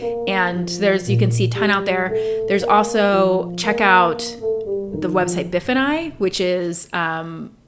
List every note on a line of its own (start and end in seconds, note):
0.00 0.52 A#3
0.53 1.05 F3
1.06 1.54 A#2
1.54 2.06 G3
2.08 2.60 A3
2.60 3.12 A#3
3.12 3.63 F3
3.63 4.41 A#3
4.41 4.66 A3
4.66 4.91 G3
4.93 5.19 D#3
5.20 5.46 F3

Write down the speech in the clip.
And there's, you can see a ton out there. There's also, check out the website Biff and I, which is um,